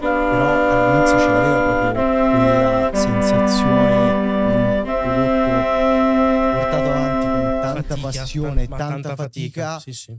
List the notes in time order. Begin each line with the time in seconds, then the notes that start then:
0.00 B3 D4 G4 F5
1.94 C4 E5
2.92 G3 B3 D5
4.83 C4 E5